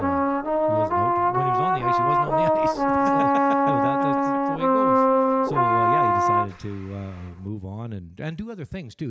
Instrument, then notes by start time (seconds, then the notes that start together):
trombone
0.00 C#4
0.44 D#4
0.89 F4
1.33 F#4
1.80 F4
2.30 D#4
2.75 C#4
4.58 C4
5.55 F4